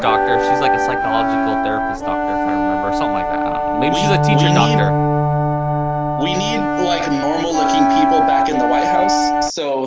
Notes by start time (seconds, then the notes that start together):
0.00 B3 D4 G4 G5
1.00 C#4 E4 A4
1.97 D4 F#5
3.99 D3
6.50 D4
7.50 C#4 E4 G5
8.49 D4 F#5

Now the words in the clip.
doctor. She's like a psychological therapist doctor, if I remember, or something like that. I don't know. Maybe We- she's a teacher we need- doctor. we need like normal looking people back in the White House so